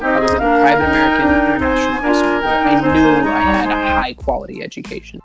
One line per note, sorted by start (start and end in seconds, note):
0.00 0.40 C4
0.00 0.18 D#4
0.00 0.21 G4
0.00 0.38 D#5
0.18 0.39 D#4
0.18 0.38 G#4
0.38 0.80 A#3
0.38 0.78 D4
0.38 1.60 A#4
0.38 0.79 F5
0.78 2.00 D#4
0.78 1.20 D#4
0.78 1.60 G5
1.20 1.59 D4
1.59 1.99 C4
1.59 2.01 C5
1.59 2.42 G#5
2.02 2.42 D4
2.02 2.41 F4
2.02 2.82 A#4
2.41 4.02 D#4
2.41 2.63 D#4
2.41 2.82 G5
2.63 2.81 D4
2.81 3.01 C4
2.81 3.23 C5
2.81 3.23 G#5
3.02 3.22 A#3
3.23 3.43 G#3
3.23 3.64 C#5
3.23 3.63 A#5
3.44 3.63 G3
3.63 4.02 G#3
3.63 4.02 C5
3.63 3.83 G#5
3.83 4.02 G5